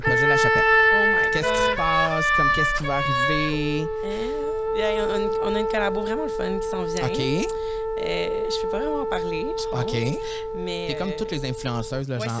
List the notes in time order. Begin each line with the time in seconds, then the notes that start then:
0.03 A4
1.41 B4
1.76 C#5
2.09 D5
2.83 C#5
3.52 A4